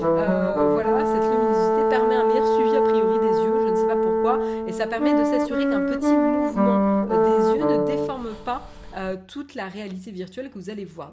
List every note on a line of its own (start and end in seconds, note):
0.00 0.25 E3
0.25 0.51 F#3
0.54 0.80 D3
0.81 4.98 A3
4.98 5.48 D4
5.48 6.00 C#4
6.00 6.52 D4
6.55 7.07 G3
7.08 7.57 A3
7.57 8.09 D3